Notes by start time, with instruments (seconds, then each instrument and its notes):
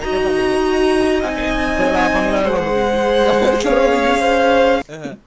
0.00 cello D#4, viola F#4, violin D#5 A#5
1.22 cello C4, viola D#4, violin G#5
2.43 cello G#3, viola G#4, violin C5 F#5
3.62 cello C#4, violin C#5 F5
4.20 violin C5